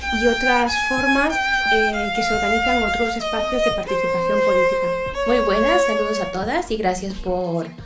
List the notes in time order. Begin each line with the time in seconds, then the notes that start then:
0.00 G5
0.67 G#5
1.29 G5
1.93 F5
3.20 D#5
3.86 C5
5.14 C#5